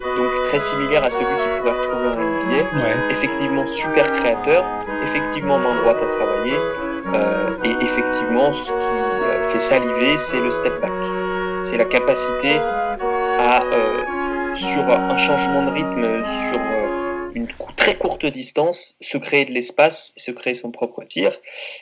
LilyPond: <<
  \new Staff \with { instrumentName = "flute" } { \time 4/4 \tempo 4 = 111 dis''4 e''4 fis''8 e''8 dis''4 | cis''4 b'4 ais'2 | gis'4 b'4 cis''4 dis''4 | cis''2 b'2 |
fis''4 e''4 dis''4 cis''4~ | cis''2 dis''4 f''4 | fis''4 gis''2 fis''4~ | fis''4 dis''2 cis''4 | }
  \new Staff \with { instrumentName = "oboe" } { \time 4/4 b'2 cis''4 b'8 ais'8 | gis'2. g'4 | dis'4 gis'4 ais'4 b'4~ | b'4 ais'4 fis'2 |
cis''2 b'2 | ais'2 b'2 | cis''4 dis''4 cis''8 gis'8 ais'4~ | ais'2 gis'2 | }
  \new Staff \with { instrumentName = "clarinet" } { \time 4/4 fis'4 gis'4 fis'2 | e'4 dis'4 e'4 dis'8 cis'8 | b4 dis'4 fis'2 | gis'8 e'8 cis'8 dis'16 e'16 dis'2 |
fis'2. gis'4 | fis'2. gis'4 | fis'2 f'4 cis'4~ | cis'2 c'4 f'4 | }
  \new Staff \with { instrumentName = "bassoon" } { \time 4/4 b4 gis4 ais4 b4 | e8 fis8 gis4 cis4 dis4 | gis,4 gis4 fis8 e8 dis4 | e8 cis8 fis4 b,2 |
ais2 b4 e4 | fis2 b4 ais8 gis8 | ais4 b4 cis'4 fis4~ | fis2 gis4 cis4 | }
>>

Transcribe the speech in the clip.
donc très similaire à celui qui pourrait retrouver un NBA. Effectivement, super créateur, effectivement main droite à travailler, euh, et effectivement, ce qui fait saliver, c'est le step back. C'est la capacité à, sur un changement de rythme, sur une très courte distance, se créer de l'espace, se créer son propre tir.